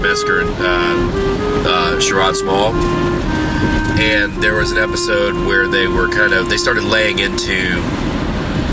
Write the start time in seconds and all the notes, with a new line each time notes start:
0.00 G#4
0.57 F4
1.10 G4
1.37 G#4
1.63 G4
2.68 F4
3.24 D#4
4.34 F4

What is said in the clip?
Metzger and uh, uh, Sherrod Small. And there was an episode where they were kind of they started laying into